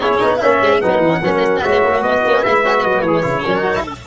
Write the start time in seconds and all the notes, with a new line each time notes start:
0.00 C#4 E4 G#4 C#5
0.20 B3 D#4
0.40 A#3 C#4 C#5 E5
0.61 G#3
0.81 F#3 D#4 B4 F#5
0.98 E3
1.22 F#3 C#4 A#4
1.61 G#3 F#4 C#5 E5
1.83 A#3
2.02 B3 B4 D#5
2.24 A#3
2.42 G#3 E4 E5
2.64 F#4
2.83 F#3 D#5
3.01 E3 G#4 C#5
3.22 C#3 E4
3.42 F#3 C#4 A#4
3.62 F#4
3.75 E4